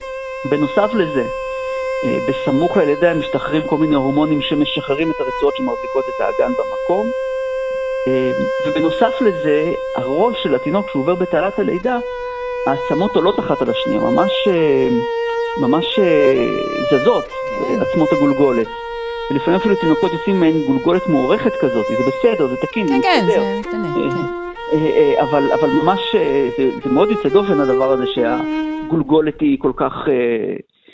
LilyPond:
\new Staff \with { instrumentName = "violin" } { \time 4/4 \tempo 4 = 66 c''1~ | c''4. b'8 c''2~ | c''1~ | c''4 b'2 c''4 |
ais'4. c''8 d''4 c''4~ | c''8 ais'2~ ais'8 c''4~ | c''4 ais'4 f'4 ais'4~ | ais'4. gis'8 g'4 dis'4 | }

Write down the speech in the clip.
בנוסף לזה, בסמוך הם משתחררים כל מיני הורמונים שמשחררים את הרצועות שמחזיקות את האגן במקום. אה, ובנוסף לזה, הראש של התינוק, כשהוא עובר בתעלת הלידה, העצמות עולות אחת על השנייה, ממש, אה, ממש אה, זזות, כן. עצמות הגולגולת. ולפעמים אפילו תינוקות יוצאים מעין גולגולת מוארכת כזאת, זה בסדר, זה תקין, כן, זה כן, מסתדר. זה משתנה, כן. אבל, אבל ממש, זה, זה מאוד יוצא דופן הדבר הזה שהגולגולת היא כל כך